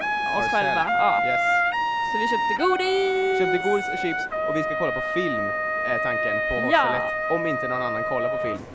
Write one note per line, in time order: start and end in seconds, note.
0.00 0.86 G#5
0.87 1.72 F5
1.72 2.58 A#5
2.58 4.30 F#5
4.31 8.59 D#5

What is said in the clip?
oss Ourself. själva. Ja. Yes. Så vi köpte godis! Köpte godis och chips och vi ska kolla på film är tanken på Ja. hostelet. Om inte någon annan kollar på film